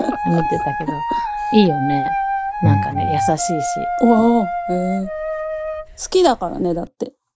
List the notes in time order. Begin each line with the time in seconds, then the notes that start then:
0.00 G#5
0.85 A#5
1.25 G#5
1.67 G5
2.50 G#5
2.94 G5
3.37 F5
5.02 D#5